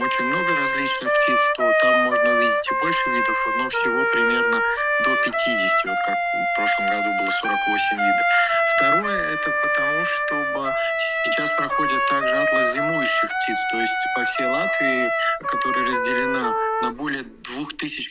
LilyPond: \new Staff \with { instrumentName = "trumpet" } { \time 4/4 \tempo 4 = 113 c''2 d''4 dis''4 | d''4 c''2 ais'4~ | ais'4 d''4 e''4 f''4~ | f''2 g''4 f''4 |
e''4 d''2. | e''2 cis''4 dis''4 | e''4 fis''2 e''4~ | e''4 cis''4 b'4 a'4 | }